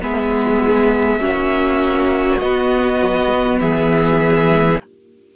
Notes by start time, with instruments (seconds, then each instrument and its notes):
0.00 cello G#3, viola B3, violin G#4 E5
1.19 cello A#3, viola C#4, violin F#4
2.38 cello B3, viola B3, violin D#5
3.60 cello E3, violin G#4 E5